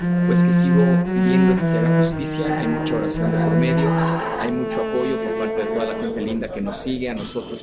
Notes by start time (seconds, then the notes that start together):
0.00 F3
1.05 F#3
1.59 E3
2.11 D#3
3.14 E3
4.19 A3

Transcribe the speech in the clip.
pues que sigo pidiendo es que se haga justicia, hay mucha oración de por medio, hay mucho apoyo por parte de toda la gente linda que nos sigue, a nosotros